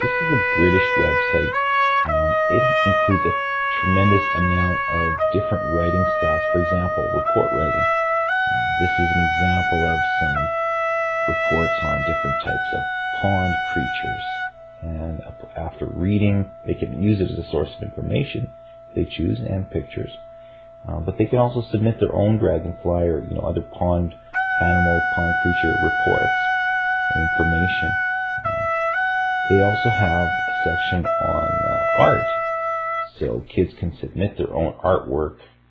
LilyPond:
\new Staff \with { instrumentName = "trumpet" } { \time 4/4 \tempo 4 = 58 b'4. cis''8 dis''4 cis''4~ | cis''4 dis''2 e''4 | fis''2 e''2 | fis''2 e''2~ |
e''1~ | e''2.~ e''8 fis''8~ | fis''2.~ fis''8 e''8 | fis''2 e''2 | }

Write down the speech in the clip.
This is a British website. Um, it includes a tremendous amount of different writing styles. For example, report writing. Um, this is an example of some reports on different types of pond creatures. And after reading, they can use it as a source of information they choose and pictures. Uh, but they can also submit their own dragonfly or you know other pond animal, pond creature reports and information. Uh, they also have a section on uh, art, so kids can submit their own artwork,